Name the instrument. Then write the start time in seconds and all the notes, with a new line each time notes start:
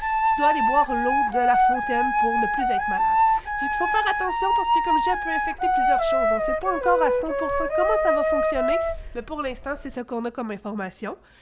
flute
0.00 A5
0.87 G#5
1.31 F#5
1.74 G#5
2.59 F#5
2.78 G#5
2.97 A5
3.44 G#5
4.27 A#5
5.11 G#5
5.58 F#5
5.98 E5
6.38 D#5
6.63 C#5
6.81 B4
7.27 C#5
7.69 D#5
8.54 E5